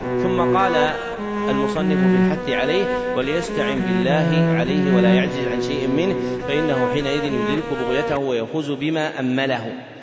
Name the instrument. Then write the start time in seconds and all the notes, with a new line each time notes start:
cello
0.02 B2
0.59 B3
0.88 A#3
1.17 G#3
1.78 F#3
2.34 B3
3.22 A#3
3.47 G#3
3.78 F#3
4.06 E3
4.67 F#3
5.24 B2
6.40 B3
6.99 A#3
7.28 G#3
7.58 A#3